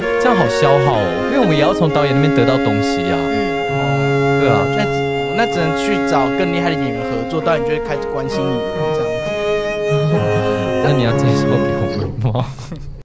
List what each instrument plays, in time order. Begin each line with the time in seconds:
0.00 double bass A#3, cello F4, horn A#4, violin C#5
0.48 cello F#4
0.93 double bass C4, cello F4, horn G#4, violin D#5
1.40 cello D#4
1.83 double bass C#4, cello C#4, violin F5
3.68 double bass C#3
5.57 double bass C#4
6.95 double bass C4
7.39 double bass A#3, horn A#4
7.86 double bass G#3
8.31 double bass F#3, violin D#5
8.78 double bass D#3
9.25 double bass G#3, horn G#4
10.16 double bass G#2, cello C4
10.63 horn F#4
11.07 double bass C#3, cello G#3, horn F4, violin C#5